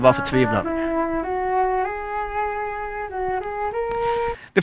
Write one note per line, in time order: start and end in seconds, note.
0.01 0.31 C#4
0.31 0.62 D4
0.64 1.23 E4
1.23 1.84 F#4
1.84 3.08 G#4
3.09 3.40 F#4
3.40 3.71 G#4
3.72 4.34 A#4